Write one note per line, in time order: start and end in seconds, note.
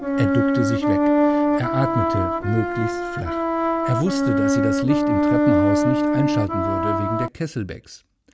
0.00 0.80 C#4
0.80 1.61 D4
1.61 2.41 E4
2.41 3.22 F4
3.24 4.04 E4
4.04 4.85 C#4
4.86 6.48 D4
6.48 7.28 E4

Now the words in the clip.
Er duckte sich weg. Er atmete möglichst flach. Er wusste, dass sie das Licht im Treppenhaus nicht einschalten würde wegen der Kesselbecks.